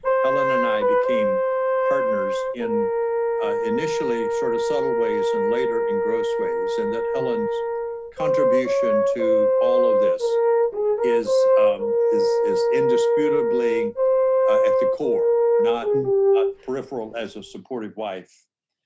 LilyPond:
\new Staff \with { instrumentName = "horn" } { \time 4/4 \tempo 4 = 116 c''4. b'8 c''2~ | c''4 ais'2.~ | ais'1~ | ais'2.~ ais'8. c''16~ |
c''8. cis''4 c''2 ais'16~ | ais'8. gis'8 ais'8 c''4 ais'4~ ais'16~ | ais'2. c''4~ | c''4 ais'4. gis'8 g'4 | }